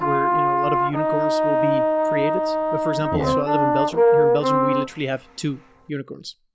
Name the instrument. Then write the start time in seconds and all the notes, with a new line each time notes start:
trombone
0.00 F4
0.93 D#4
3.22 C4
3.45 D4
3.93 A#3
4.40 C4